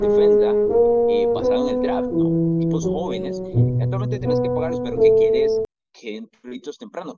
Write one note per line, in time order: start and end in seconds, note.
0.00 0.69 G#3
0.69 1.40 A#3
1.41 2.11 B3
2.11 2.82 E3
2.82 3.53 F#3
3.54 4.24 B2
4.24 4.94 B3
4.96 5.65 A3